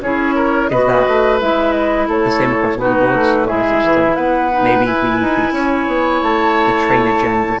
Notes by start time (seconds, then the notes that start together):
0.00 C#4 E4 G#4 C#5
0.35 A#4
0.69 B3 F#4 B4 D#5
1.07 A3
1.40 G#3 E4 E5
1.72 D#5
2.07 A3 A4 C#5
2.77 B3 D#4 F#4 B4
3.14 A3
3.47 G#3 E4 G#4 E5
3.83 E3
4.15 B3 B4 F#5
4.51 D#4
4.84 E4 G#5
5.21 D#4
5.52 C#4 C#5
5.87 B3
6.22 A3 A5